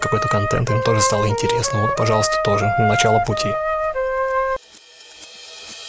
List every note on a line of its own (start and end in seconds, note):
0.00 0.62 D#5
0.67 1.28 C5
1.28 1.61 A#4
1.62 1.95 C#5
1.95 2.60 D#5
2.60 3.25 F5
3.28 3.93 D#5
3.94 4.57 C5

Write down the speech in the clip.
какой-то контент, им тоже стало интересно. Вот, пожалуйста, тоже начало пути.